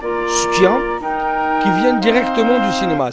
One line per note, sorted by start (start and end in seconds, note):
0.00 0.99 A#3
0.00 1.00 F4
0.00 1.00 D5
0.00 1.02 A#5
0.99 2.99 D#4
0.99 2.00 D#4
0.99 2.00 A#4
0.99 2.00 G5
2.00 2.99 C4
2.00 2.99 C5
2.00 2.99 F5